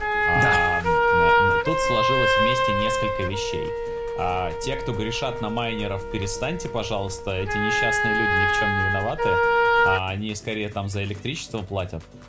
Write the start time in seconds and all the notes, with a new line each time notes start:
0.00 G#4
0.83 A#4
1.64 C5
3.31 A#4
7.45 G#4
9.17 A#4